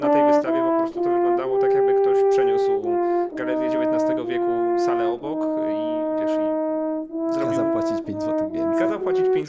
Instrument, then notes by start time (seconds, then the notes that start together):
horn
0.01 D4
0.43 E4
0.95 F4
1.42 G4
2.82 F4
3.32 D#4
4.22 F4
5.21 D#4
7.09 E4
8.04 D#4
8.49 E4
8.97 F#4